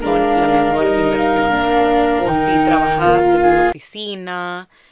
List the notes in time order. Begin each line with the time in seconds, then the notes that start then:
0.00 G#3 D4 A#4 F5
0.74 G3 D#4 D#5
1.16 F5
1.49 A#3 D4
2.25 D#3 D#4 G5
3.00 A#3 F4 F5
3.42 G#4